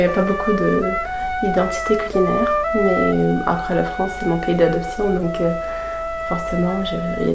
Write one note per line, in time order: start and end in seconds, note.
0.05 0.81 D5
0.81 1.04 E5
1.04 1.57 F#5
1.57 2.09 E5
2.12 2.63 D5
2.63 3.12 E5
3.12 5.20 F#5
5.21 7.29 E5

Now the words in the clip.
n'y a pas beaucoup d'identité culinaire. Mais euh, après, la France, c'est mon pays d'adoption, donc euh, forcément, il y a